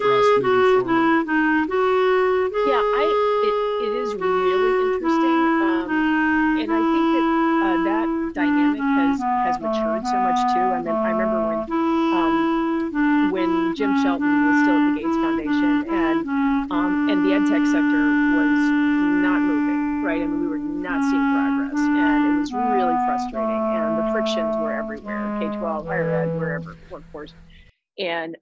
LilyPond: \new Staff \with { instrumentName = "clarinet" } { \time 4/4 \tempo 4 = 72 gis'8 fis'8 e'8 dis'8 fis'4 gis'4~ | gis'4 fis'4 e'4 dis'4 | e'2 d'8 cis'8 b8 a8 | b4 a4 e'4. d'8 |
e'8 cis'8 d'4 e'8 d'8 e'8 cis'8 | d'1~ | d'4 cis'4 d'4 b4 | a2 gis4 e4 | }